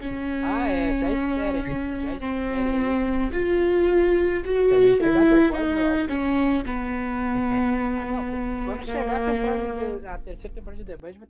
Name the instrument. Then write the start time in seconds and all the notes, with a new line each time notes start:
viola
0.00 C#4
2.20 C4
3.32 F4
4.45 F#4
5.00 E4
5.52 D#4
6.09 C#4
6.65 B3
8.86 A#3